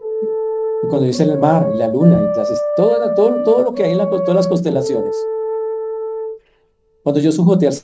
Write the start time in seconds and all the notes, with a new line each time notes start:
0.00 A4
1.11 C#5
1.99 D5
3.73 C#5
4.64 A4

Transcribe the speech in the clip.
Y cuando yo hice el mar y la luna y las, todo, todo, todo lo que hay en la, todas las constelaciones. Cuando yo sujeté